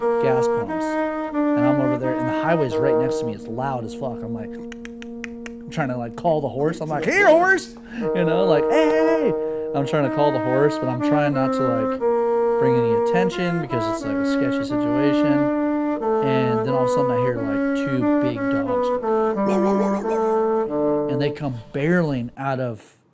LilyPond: \new Staff \with { instrumentName = "bassoon" } { \time 4/4 \tempo 4 = 90 ais4 dis'4 d'4 dis'4 | dis4 ais2.~ | ais1 | dis2. dis'4~ |
dis'8 d'8 c'4 ais2 | f'8 e'8 cis'4 d'2 | a4 b4 cis'4 d'8 cis'8 | b8 a8 g4 a4 d4 | }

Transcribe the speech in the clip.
gas pumps. And I'm over there, and the highway's right next to me. It's loud as fuck. I'm like, I'm trying to like call the horse. I'm like, here, horse." You know, like, hey, hey. I'm trying to call the horse, but I'm trying not to like bring any attention because it's like a sketchy situation. And then all of a sudden I hear like two big dogs like. And they come barreling out of